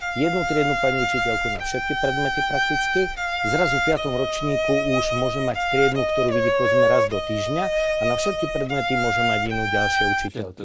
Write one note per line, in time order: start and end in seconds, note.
0.00 1.58 F5
1.59 3.16 G5
3.16 3.95 F5
3.96 5.54 D#5
5.54 5.94 F5
5.95 6.31 D#5
6.31 7.09 C#5
7.11 8.68 D#5
8.68 9.47 F5
9.50 10.28 G5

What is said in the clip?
jednu triednu pani učiteľku na všetky predmety prakticky, zrazu v piatom ročníku už môže mať triednu, ktorú vidí povedzme raz do týždňa a na všetky predmety môže mať inú ďalšie učiteľky.